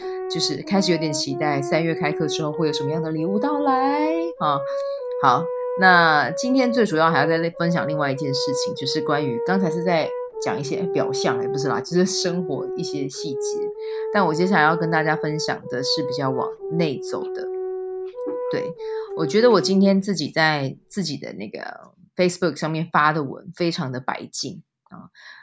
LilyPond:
\new Staff \with { instrumentName = "horn" } { \time 4/4 \tempo 4 = 96 fis'4 dis'4 f'4 fis'4 | ais'4 b'2 cis''4 | b'2 cis''4 b'4 | cis''4 b'4 ais'2 |
b'8 a'8 g'2 fis'4~ | fis'4 gis'4 a'2~ | a'4 b'4 a'8 g'8 fis'4~ | fis'4 b'4 a'8 g'8 fis'4 | }